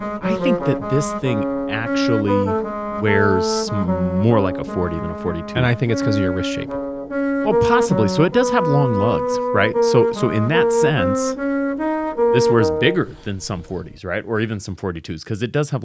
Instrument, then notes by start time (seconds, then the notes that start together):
bassoon
0.00 G#3
0.22 F#3
0.39 F3
0.59 C#3
0.80 G#3
1.22 C#3
1.82 C#4
2.26 B3
2.45 A3
2.63 G#3
3.05 A3
3.66 G#3
3.86 F#3
4.26 C#3
4.65 G#3
5.86 C#4
6.66 C#3
7.09 C#4
7.50 A#3
7.88 F#3
8.31 B3
9.72 A#3
10.14 G#3
10.51 A#3
10.96 C4
11.35 C#4
11.78 D#4
12.15 A#3
12.56 D#3